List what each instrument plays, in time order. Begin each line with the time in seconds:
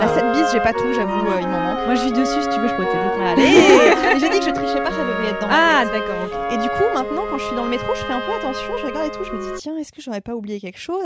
0.00 bassoon A#3, clarinet G#4, oboe C5, flute F5
0.34 bassoon G#3
0.70 bassoon A#3, clarinet F#4, oboe C#5, flute A#5
1.01 bassoon G3, clarinet F4, oboe D#5
1.24 oboe C#5
1.36 bassoon C4, clarinet D#4, oboe D#5, flute G#5
1.74 clarinet G#4, flute F#5
2.09 bassoon C#4, oboe C#5, flute F5
2.76 bassoon A#3, clarinet F#4, flute F#5
3.13 clarinet F4, flute A#5
3.48 bassoon C4, clarinet D#4, oboe D#5, flute G#5
3.83 flute F#5
4.20 bassoon C#4, clarinet F4, flute F5
4.55 clarinet G#4, oboe C#5
4.87 bassoon F#3, clarinet A#4, flute D#5
5.57 bassoon G#3, clarinet G#4, oboe C5
6.30 bassoon C#3, oboe C#5, flute F5
6.97 bassoon G#3, oboe C5, flute D#5
9.25 clarinet F#4